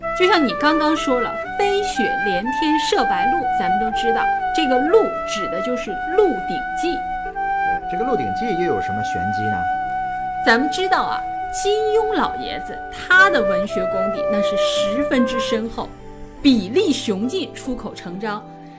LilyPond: \new Staff \with { instrumentName = "flute" } { \time 4/4 \tempo 4 = 123 e''4 d''4 e''4 fis''4 | g''4 a''4 g''4 fis''4 | g''4 fis''4 e''2 | fis''2. g''4 |
fis''1~ | fis''1~ | fis''2. d''4 | e''4 d''2 c''4 | }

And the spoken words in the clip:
就像你刚刚说了，飞雪连天射白鹿，咱们都知道这个鹿指的就是《鹿鼎记》。对，这个《鹿鼎记》又有什么玄机呢？咱们知道啊，金庸老爷子他的文学功底那是十分之深厚，笔力雄劲，出口成章。